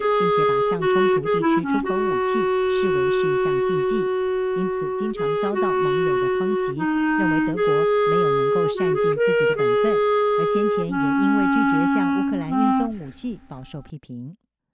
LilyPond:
\new Staff \with { instrumentName = "clarinet" } { \time 4/4 \tempo 4 = 149 gis'2 fis'4 gis'8 e'8 | cis'8 fis'2.~ fis'8~ | fis'1~ | fis'8. gis'4 fis'2~ fis'16~ |
fis'8. dis'2 gis'4~ gis'16~ | gis'4.~ gis'16 fis'8 gis'8 ais'4 gis'16~ | gis'2. cis'4~ | cis'2. c'4 | }